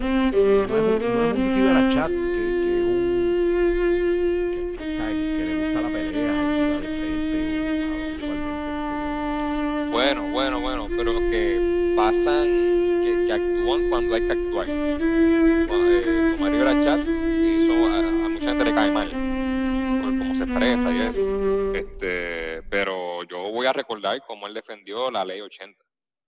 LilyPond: \new Staff \with { instrumentName = "viola" } { \time 4/4 \tempo 4 = 88 c'8 g8 a8 ais8 c'4 f'4~ | f'2. dis'4~ | dis'4 d'4 dis'2 | d'1 |
f'1~ | f'4. d'8 e'4 f'8 e'8 | d'4 e'2 d'4 | c'2 b4 g4 | }